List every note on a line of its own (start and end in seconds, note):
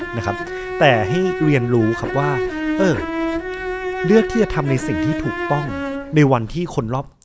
0.00 0.45 F4
0.46 1.80 F#4
1.80 2.03 F4
2.07 2.49 F#4
2.49 2.94 D#4
3.00 3.39 E4
3.39 4.63 F#4
4.64 4.76 E4
4.79 5.22 D#4
5.22 5.67 F4
5.67 6.12 C#4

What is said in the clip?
นะครับแต่ให้เรียนรู้ครับว่าเออเลือกที่จะทำในสิ่งที่ถูกต้องในวันที่คนรอบ